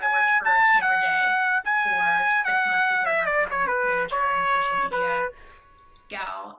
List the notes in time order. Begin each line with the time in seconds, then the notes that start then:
0.00 G#5
0.44 A5
0.81 F#5
1.64 G#5
2.44 F#5
3.05 E5
3.25 D5
3.50 C#5
3.67 B4
4.10 C#5
4.91 B4